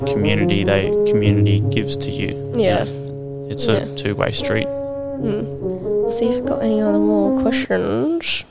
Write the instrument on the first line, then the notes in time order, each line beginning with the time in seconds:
tuba
0.00 C#3
0.21 D#3
0.39 F3
0.62 F#3
0.82 G#3
1.24 G#2
1.62 C#3
4.39 C#4
5.19 C#3
5.62 F#3
5.83 G#3
6.03 A#3
6.22 B3
6.43 C#4
6.84 D#4
7.23 C4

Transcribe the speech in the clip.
community, they community gives to you. you Yeah. know, It's Yeah. a two way street. Hmm. I'll see if I've got any other more questions